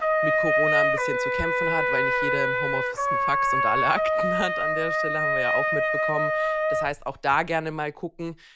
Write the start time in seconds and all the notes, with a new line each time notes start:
0.00 D#5
0.97 B4
2.96 C#5
3.95 D#5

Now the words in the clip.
mit Corona ein bisschen zu kämpfen hat, weil nicht jeder im Homeoffice einen Fax und alle Akten hat an der Stelle, haben wir ja auch mitbekommen. Das heißt, auch da gerne mal gucken,